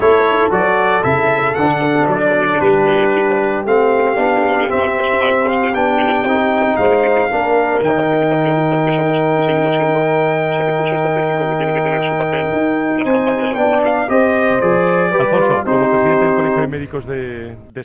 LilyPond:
<<
  \new Staff \with { instrumentName = "trumpet" } { \time 4/4 \tempo 4 = 115 cis''4 d''4 e''4 fis''4 | d''4 b'2 f''4~ | f''4 e''4. f''8 g''4~ | g''4 f''2 g''4~ |
g''1~ | g''1~ | g''4 gis''4 g''8 f''8 dis''4 | d''2 c''2 | }
  \new Staff \with { instrumentName = "horn" } { \time 4/4 a'1~ | a'4 g'2.~ | g'1~ | g'4 c''4 ais'2~ |
ais'1~ | ais'1~ | ais'4 c''4 d''4 c''4~ | c''4 b'4 g'2 | }
  \new Staff \with { instrumentName = "trombone" } { \time 4/4 e'4 fis'4 e'4 d'4~ | d'2. c'4 | d'4 c'2 d'4 | dis'2 d'4 dis'4~ |
dis'1~ | dis'1~ | dis'2 d'4 g'4 | gis'4 g'8 f'8 dis'2 | }
  \new Staff \with { instrumentName = "tuba" } { \time 4/4 a4 fis4 cis4 d4 | fis4 g2 a4 | b4 c'2 b4 | c'4 gis4 ais4 dis4~ |
dis1~ | dis1 | dis'4 c'4 b4 c'4 | f4 g4 c'2 | }
>>